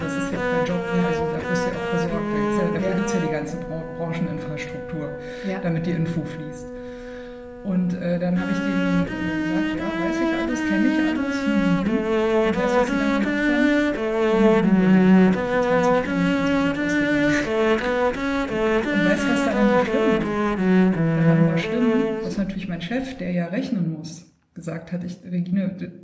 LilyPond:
\new Staff \with { instrumentName = "cello" } { \time 4/4 \tempo 4 = 86 cis'8 b8 ais4 b8 ais8 gis4 | ais4 b2.~ | b1 | cis'4 dis'4 e'4 dis'4 |
cis'4 a4 b8 cis'8 d'4 | a4 fis4 b4 cis'4 | d'4 a8 b8 cis'8 a8 d'8 cis'8 | b8 a8 gis8 fis8 e4 a4 | }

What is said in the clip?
Das ist ja auch dein Job. Ja. Also da wirst du ja auch versorgt. Da gibt's ja, dafür ja. gibt's ja die ganze Brancheninfrastruktur, ja. damit die Info fließt. Und äh, dann habe ich denen äh, gesagt, ja, weiß ich alles, kenne ich alles. Hm, hm, hm. Und weißt du, was sie dann gemacht haben? Wir haben eine Glühbirne gekauft für 20 Pfennig und sind wieder rausgegangen. Und, und weißt du, was daran so schlimm war? Daran war schlimm, dass natürlich mein Chef, der ja rechnen muss, gesagt hat, ich, Regine,